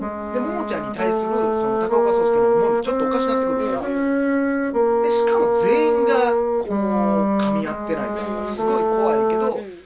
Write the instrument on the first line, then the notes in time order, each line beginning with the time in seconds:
bassoon
0.00 G#3
0.97 A3
1.88 A#3
2.84 C4
3.81 C#4
4.73 A#3
6.69 G3
7.64 G#3
8.56 A3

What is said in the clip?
でももちゃんに対するその高岡壮介の思いもちょっとおかしなってくるから、うんうん。でしかも全員がこう噛み合ってない感がすごい怖いけど、うん。